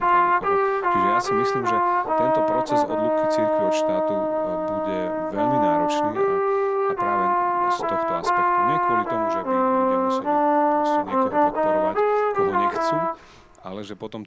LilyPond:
\new Staff \with { instrumentName = "trombone" } { \time 4/4 \tempo 4 = 146 f'4 g'4 f'4 g'4 | f'4 dis'4. d'8 dis'4~ | dis'1~ | dis'4 d'2 g'4~ |
g'4 f'2 e'4 | f'2 e'4 c'4~ | c'4 d'2 c'8 d'8 | dis'4 gis'4 g'8 f'8 e'4 | }